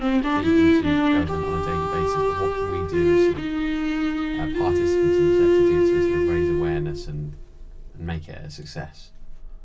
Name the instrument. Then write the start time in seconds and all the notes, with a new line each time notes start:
viola
0.00 C4
0.23 D4
0.43 E4
0.83 D4
1.28 G4
2.92 F4
3.36 D#4
4.54 F4